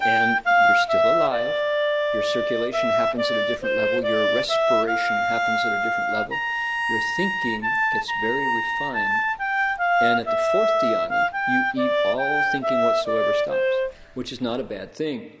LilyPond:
\new Staff \with { instrumentName = "clarinet" } { \time 4/4 \tempo 4 = 138 g''4 f''4 e''4 d''4~ | d''2~ d''16 e''4 d''8.~ | d''16 c''4 d''4 e''4 f''8.~ | f''2~ f''8 ais''4.~ |
ais''4. a''4 ais''4.~ | ais''8 a''4 g''4 f''4 e''8~ | e''4. f''8 g''4 d''4 | g''4 e''4 d''4 c''4 | }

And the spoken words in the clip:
And you're still alive. Your circulation happens at a different level. Your respiration happens at a different level. Your thinking gets very refined. And at the fourth dhyana, you eat all thinking whatsoever stops, which is not a bad thing.